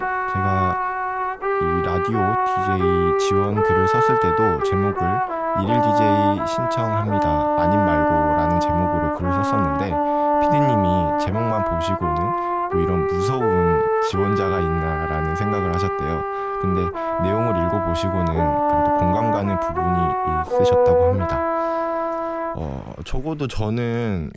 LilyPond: \new Staff \with { instrumentName = "trombone" } { \time 4/4 \tempo 4 = 85 fis'2 g'4 fis'4 | g'4 a'4. g'8 fis'8 e'8 | d'4 e'4 d'2~ | d'4 cis'4 d'2 |
e'4 f'4 g'4 a'4 | g'1 | e'2 d'4. e'8 | fis'4 b4 e'2 | }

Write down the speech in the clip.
제가 이 라디오 DJ 지원 글을 썼을 때도 제목을 일일 DJ 신청합니다. 아님 말고라는 제목으로 글을 썼었는데 피디님이 제목만 보시고는 뭐 이런 무서운 지원자가 있나라는 생각을 하셨대요. 근데 내용을 읽어 보시고는 그래도 공감 가는 부분이 있으셨다고 합니다. 어, 적어도 저는